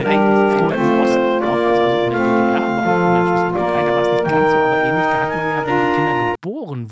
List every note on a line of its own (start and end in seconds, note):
0.00 0.71 G3
0.00 0.71 D4
0.00 0.72 G4
0.00 0.70 A#4
0.70 1.42 A3
0.70 1.42 C4
0.70 2.81 F4
0.70 1.40 C5
1.40 2.12 A#3
1.40 2.13 A#3
1.40 2.11 D5
2.12 2.84 A3
2.12 2.81 C4
2.12 3.53 F5
2.81 3.54 F3
2.81 4.22 F4
2.81 3.52 A4
3.54 4.25 A#3
3.54 6.35 A#4
3.54 4.24 D5
4.24 4.95 D#3
4.24 5.65 D#4
4.24 5.28 G5
4.95 5.64 D#4
5.28 5.64 G#5
5.64 6.34 D4
5.64 6.35 F4
5.64 6.35 A#5